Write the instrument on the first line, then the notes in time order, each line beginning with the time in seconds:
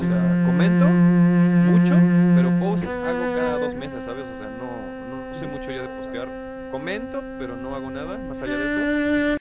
cello
0.00 F3
2.85 B3
3.78 C4
8.45 D4